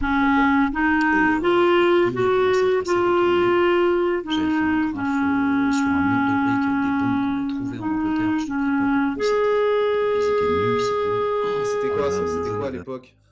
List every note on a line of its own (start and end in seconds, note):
0.01 0.71 C#4
0.72 1.41 D#4
1.41 2.11 F4
2.12 2.83 F#4
2.85 4.23 F4
4.23 4.93 D#4
4.93 7.76 C#4
7.78 8.45 D#4
8.45 9.16 C#4
9.16 12.69 G#4